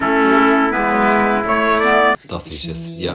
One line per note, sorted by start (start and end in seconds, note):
0.00 0.73 A3
0.00 0.70 C#4
0.00 2.15 E4
0.00 0.71 A4
0.70 1.42 B3
0.70 1.43 B4
0.76 1.44 G#3
1.44 2.15 A3
1.44 1.81 A3
1.44 1.79 C#5
1.79 2.15 B3
1.79 2.15 D5